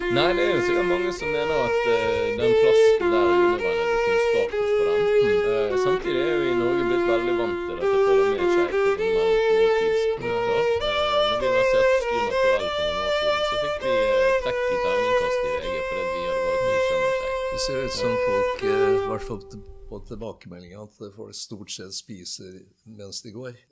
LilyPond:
\new Staff \with { instrumentName = "violin" } { \time 4/4 \tempo 4 = 100 f'2 ais'2 | a'4 f'4 ais'4. gis'8~ | gis'4. fis'8 f'2~ | f'4 g'4 f'8 g'8 a'4~ |
a'4 ais'4 d''4 c''4 | ais'8 c''8 d''2 c''4 | b'2 c''2~ | c''2 b'4 g'4 | }